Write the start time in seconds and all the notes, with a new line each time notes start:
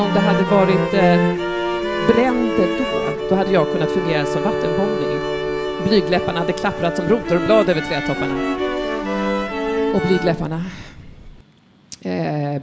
0.00 F3 D4 A#4 D5
0.23 A#3
0.44 E3 G4 C5
0.90 F3 F4 A4
1.36 A#3 A#4 D5
1.81 G#3 B4
2.24 A3 E4 A4 C#5
2.85 F#4
2.94 G4
3.15 D3 F#4 D5
6.77 D4
7.24 C#4 E4 E5
7.67 D4 F#5
8.12 A#3 C#4 F#4
8.35 E5
8.57 B3 D4 D5
8.82 A3
9.01 G3 B4 E5
9.48 A3 C#4 A4
9.93 D3 A3 F#5